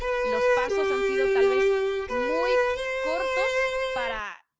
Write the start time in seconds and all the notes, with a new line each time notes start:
0.00 B4
0.68 G4
2.08 B4
2.76 C5